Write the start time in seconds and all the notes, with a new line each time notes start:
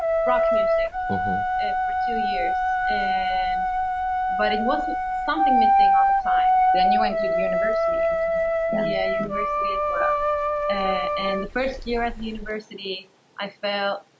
0.00 E5
0.91 F#5
5.33 G5
6.20 F#5
7.08 E5
9.28 D5